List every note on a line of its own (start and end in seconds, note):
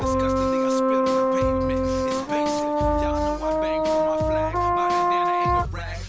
0.00 2.26 C4
2.26 3.39 D4
3.39 4.52 D#4
4.52 5.65 F4